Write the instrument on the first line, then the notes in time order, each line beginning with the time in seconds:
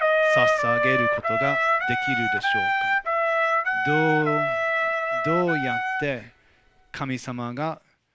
trumpet
0.00 D#5
0.58 D5
1.23 E5
1.80 F#5
2.42 G5
3.05 E5
3.64 F#5
4.25 E5
5.46 F#5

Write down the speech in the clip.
捧げることができるでしょうか？どうどうやって神様が